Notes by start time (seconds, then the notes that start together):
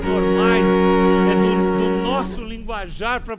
0.00 F#3 C#4 F#4 A#4